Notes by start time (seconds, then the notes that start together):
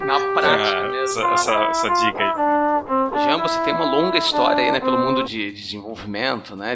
0.00 G4
1.22 F4
1.46 E4
1.88 F4
2.18 E4
2.36 D4
2.87 C4
3.13 D4
3.37 E4
4.31 D4
4.80 C4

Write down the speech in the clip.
Na prática ah, mesmo. Essa, essa, essa, dica aí, muito boa. Jambo, você tem uma longa história aí, né? Pelo mundo de desenvolvimento, né?